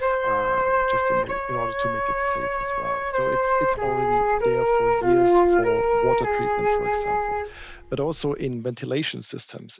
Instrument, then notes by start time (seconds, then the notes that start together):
flute
0.00 C5
1.28 C#5
3.12 C5
3.77 G#4
4.40 A#4
5.01 F4
5.63 A#4
6.23 G#4